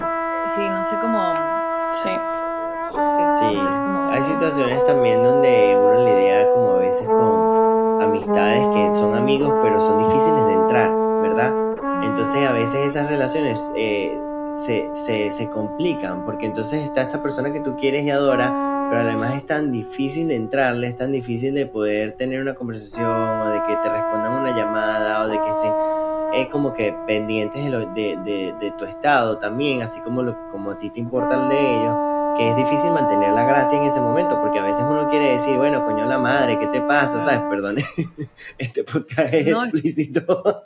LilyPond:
\new Staff \with { instrumentName = "trombone" } { \time 4/4 \tempo 4 = 51 e'2~ e'8 d'8 cis'4 | b2 a4 gis4 | a2 cis'4 d'4~ | d'2.~ d'8 cis'8~ |
cis'8 fis'2. e'8~ | e'4. dis'4 e'4.~ | e'2~ e'8 d'4.~ | d'1 | }